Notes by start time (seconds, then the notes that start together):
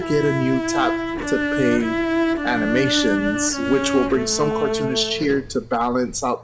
0.00 E4
1.22 D4
1.81 E4
2.36 D4
3.52 C#4
4.12 A3